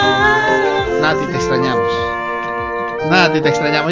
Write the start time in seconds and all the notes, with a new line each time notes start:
0.00 C3 D#4 G4 C5
0.20 F4 G#4
0.41 C4 D#4 G4
0.61 A#3 D4
0.83 A3 F4
0.89 C4
1.07 G3 G4
1.27 F3 F4 A4
1.60 D5
1.70 A#3 A#4
2.98 D#3 D#4 G5
3.40 A#3 D4 F5
3.63 G#4